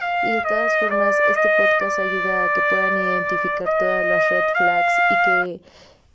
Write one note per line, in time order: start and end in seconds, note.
0.00 0.44 F5
0.44 0.90 D#5
0.90 1.35 D5
1.35 1.80 D#5
1.80 3.62 D5
3.64 4.54 D#5
4.54 5.45 F5